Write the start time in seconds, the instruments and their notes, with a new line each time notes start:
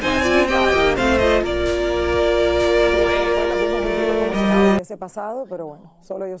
0.00 cello C4, viola D#4, violin C5 G#5
0.21 viola F4, violin D5
0.47 viola G4, violin D#5 G5
0.73 cello A#3
0.95 cello A3, viola C4, violin C5 F5
1.18 viola F4, violin D#5
1.42 cello A#3, violin A#4 D5
3.84 cello A3
4.31 cello G3, viola G4, violin D#5